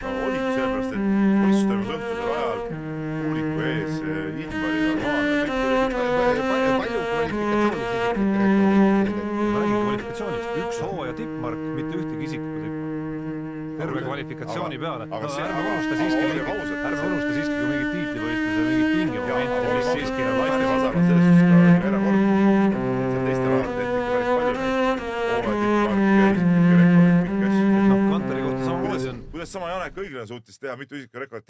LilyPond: \new Staff \with { instrumentName = "cello" } { \time 4/4 \tempo 4 = 66 c'4 g4 ais4 dis4~ | dis4 dis'8 d'8 c'8 b8 c'8 ais8 | gis8 ais8 g4 gis4 ais4 | dis1~ |
dis4 dis'4 d'2 | dis'4 b4 c'4 f4 | g4 c4 b4 c'8 ais8 | gis8 g8 f4 g4 c4 | }